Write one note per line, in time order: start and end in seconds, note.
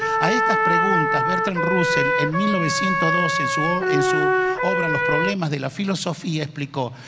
0.00 1.52 A4
1.55 2.31 B4
2.32 3.80 C#5
3.80 4.56 F#4
4.57 5.33 B4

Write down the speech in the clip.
A estas preguntas, Bertrand Russell en 1902, en su, en su obra Los problemas de la filosofía, explicó